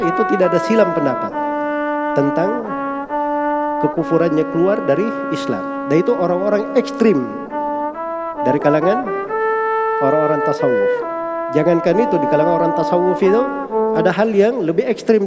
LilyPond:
\new Staff \with { instrumentName = "trombone" } { \time 4/4 \tempo 4 = 136 fis'4 e'2 d'4~ | d'2 cis'4 d'4~ | d'4 cis'2.~ | cis'1~ |
cis'4 d'4 e'4 d'8 e'8 | fis'8 g'8 a'2. | b'4 e'2 d'4~ | d'2 cis'4 a4 | }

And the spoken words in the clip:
itu tidak ada silam pendapat tentang kekufurannya keluar dari Islam. Dan itu orang-orang ekstrim dari kalangan orang-orang tasawuf. Jangankan itu di kalangan orang tasawuf itu ada hal yang lebih ekstrim